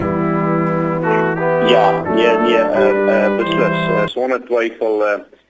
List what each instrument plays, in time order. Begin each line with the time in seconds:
0.00 tuba E3, trombone G3, horn B3, trumpet E4
1.01 trombone A3, trumpet F#4
1.35 trombone B3, horn E4, trumpet G4
2.04 tuba F#3, trombone A3, horn D4, trumpet A4
2.71 trombone G3, tuba G3, trumpet B4
3.40 tuba E3, horn E4, trumpet C5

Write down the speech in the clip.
Nee? Ja, nee, nee, uh uh beslis, uh, sonder twyfel uh